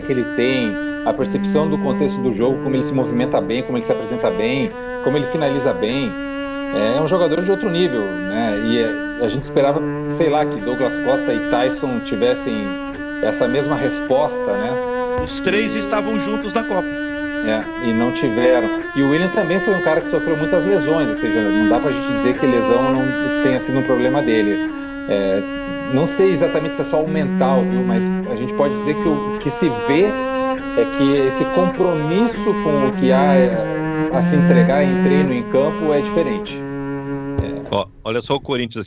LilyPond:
\new Staff \with { instrumentName = "cello" } { \time 4/4 \tempo 4 = 51 d'4 g4 d4 a4 | b4 cis'4 d'2 | d4 d'4 cis'4 d'4 | b4 cis'4 d'4 e'4 |
f'4 d'4 dis'8 cis'8 c'8 d'8 | dis'4 cis'2 fis4 | gis4 ais8 c'8 cis'8 c'8 ais8 gis8 | fis8 dis8 f8 fis8 gis4 cis4 | }